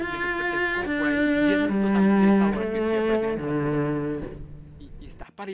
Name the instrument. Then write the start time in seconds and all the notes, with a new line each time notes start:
cello
0.00 F4
0.85 D4
1.69 G3
2.54 A3
3.37 D3